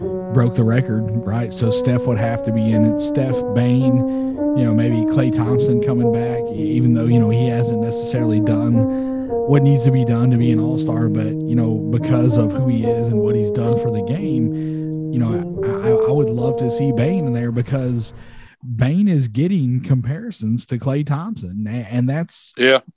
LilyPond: \new Staff \with { instrumentName = "tuba" } { \time 4/4 \tempo 4 = 110 fis2. b4 | cis'4 d'4 b4 c'4 | d'4 dis'4 gis4 ais4 | dis4 ais2 dis'8 d'8 |
c'4 ais2 dis4~ | dis2 dis'8 d'8 c'8 ais8 | gis4 ais4 dis2 | f8 g8 a4 ais2 | }